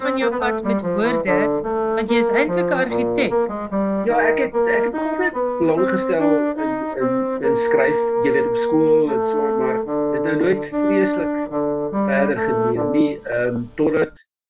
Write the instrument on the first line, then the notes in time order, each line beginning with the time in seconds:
bassoon
0.00 C4
0.21 A#3
0.31 B3
0.39 A3
0.64 G3
0.82 F3
1.02 E3
1.26 D3
1.63 A3
2.08 A#3
2.46 F3
2.88 A#2
3.29 A#3
3.47 G#3
3.70 G3
4.07 D#3
4.52 A#3
4.91 D#4
5.32 B3
5.75 C4
6.18 D4
6.55 D#4
6.99 C4
7.42 A#3
9.05 A3
9.85 D3
10.71 D4
11.50 D3
11.91 G3
12.35 A3
12.74 D3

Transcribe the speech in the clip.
van jou pad met woorde want jy is eintlik 'n argitek. Ja, ek het ek het nog altyd belang gestel in in in skryf, jy weet op skool en so aan, maar dit nou nooit vreeslik verder geneem nie. Ehm um, totdat